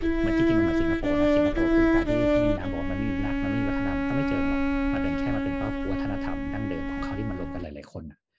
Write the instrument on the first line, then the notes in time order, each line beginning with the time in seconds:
viola
0.02 E4
1.03 D4
1.55 E4
2.06 D4
2.61 C#4